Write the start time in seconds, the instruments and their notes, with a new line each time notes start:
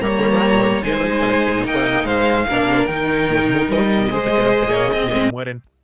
0.00 cello G3, viola A#3, violin C#5 A#5
0.82 cello G#3, viola D#4, violin C5 G#5
1.64 cello A#3, violin D#5 G5
2.04 cello G#3, violin C5 F5
2.48 cello A#3, viola D4, violin A#4
2.86 cello D#3, viola D#4, violin G5
3.67 cello G3, violin D#5
4.10 cello G#3, viola G#4, violin C5
4.70 cello A#3, violin C#5
4.91 cello C4, violin D#5
5.11 cello G#3, viola C4